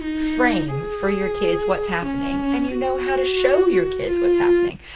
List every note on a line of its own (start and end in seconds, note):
0.00 0.67 D#4
0.67 2.02 G#4
2.02 2.69 C#4
2.70 4.05 F#4
4.07 4.70 F4